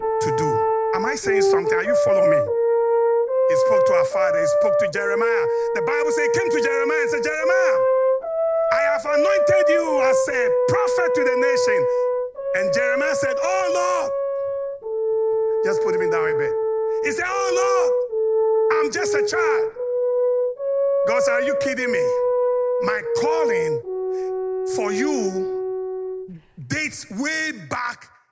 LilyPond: \new Staff \with { instrumentName = "horn" } { \time 4/4 \tempo 4 = 73 a'4. g'8 a'16 d''8. ais'4 | c''4 d''4 ais'2~ | ais'4 c''4 e''4 d''4 | c''8 b'2~ b'8 cis''4~ |
cis''2 a'2~ | a'4 b'4 a'4 gis'8 a'8 | b'4 cis''4. b'4. | ais'4 fis'2. | }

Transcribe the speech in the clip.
to do? Am I saying something? Are you following me? He spoke to our father, he spoke to Jeremiah. The Bible says, came to Jeremiah and said, Jeremiah, I have anointed you as a prophet to the nation. And Jeremiah said, Oh Lord, just put him down a bit. He said, Oh Lord, I'm just a child. God said, Are you kidding me? My calling for you dates way back